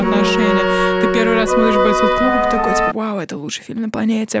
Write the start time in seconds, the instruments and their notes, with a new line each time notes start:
0.00 bassoon F#3, clarinet F#4, oboe A#4, flute C#5
1.45 bassoon B3, oboe B4, flute D#5
2.21 bassoon G#3, clarinet B3
2.56 oboe A4